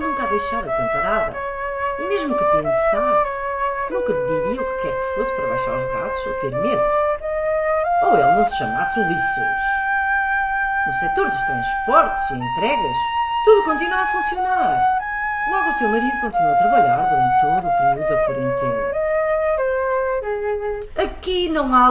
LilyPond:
\new Staff \with { instrumentName = "flute" } { \time 4/4 \tempo 4 = 92 cis''4 e''4 cis''4. d''8 | e''8 d''8 cis''4 b'4 c''4~ | c''2 d''4 dis''4 | f''4 g''2.~ |
g''2. ais''4~ | ais''4 gis''4 fis''4 gis''4~ | gis''4 f''4 fis''4 f''8 dis''8 | cis''4 dis''4 c''4 gis'4 | }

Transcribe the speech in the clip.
nunca a deixara desamparada. E mesmo que pensasse, nunca lhe diria o que quer que fosse para baixar os braços ou ter medo. Ou ele não se chamasse Ulisses. No setor dos transportes e entregas, tudo continua a funcionar. Logo, o seu marido continuou a trabalhar durante todo o período da quarentena. Aqui não há